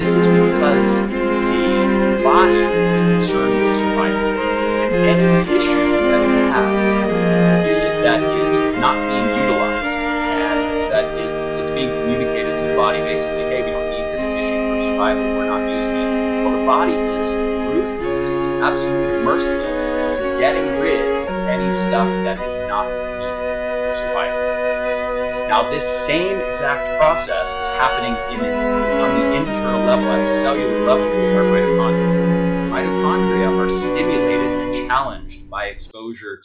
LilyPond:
<<
  \new Staff \with { instrumentName = "violin" } { \time 4/4 \tempo 4 = 55 f'4 c''2 ais'4 | c''4 d''4 dis''2 | f''4. dis''2~ dis''8~ | dis''1~ |
dis''8 cis''2.~ cis''8~ | cis''8 dis''2.~ dis''8~ | dis''8 e''8 fis''4 e''4 dis''8 cis''8 | b'2 ais'4 b'4 | }
  \new Staff \with { instrumentName = "violin" } { \time 4/4 c'4 f'4 gis'4 g'8 ais'8~ | ais'8 gis'16 g'16 f'4 g'8 gis'4 g'8 | c''4 ais'4 g'2~ | g'4 gis'2.~ |
gis'2~ gis'8 fis'8 gis'8 ais'8~ | ais'8 b'2.~ b'8~ | b'4 cis''4 b'4 ais'4 | gis'2 fis'2 | }
  \new Staff \with { instrumentName = "viola" } { \time 4/4 gis8 ais8 c'4 f'8 dis'4.~ | dis'8 f'16 dis'16 d'8 c'8 ais4 dis'4~ | dis'4 d'4 ais2~ | ais4 c'2.~ |
c'8 f'4. dis'8 cis'4 fis'8~ | fis'1~ | fis'2 b8 cis'8 dis'4~ | dis'4 cis'2 d'4 | }
  \new Staff \with { instrumentName = "cello" } { \time 4/4 f8 g8 gis8 g8 gis8 f8 g4 | gis8 f8 ais8 gis8 g8 f8 dis4 | gis4 ais4 dis2~ | dis4 gis2.~ |
gis8 cis4 cis'8 b8 ais4 fis8~ | fis8 b2.~ b8~ | b4 ais4 gis4 g4 | gis8 fis8 f4 fis4 b,4 | }
>>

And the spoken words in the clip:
this is because the, the body is concerned with survival. And any tissue that it has that is not being utilized and that it, it's being communicated to the body basically, hey, we don't need this tissue for survival, we're not using it. Well, the body is ruthless, it's absolutely merciless in getting rid of any stuff that is not needed for survival. Now, this same exact process is happening in an, on the internal level, at the cellular level with our mitochondria. Mitochondria are stimulated and challenged by exposure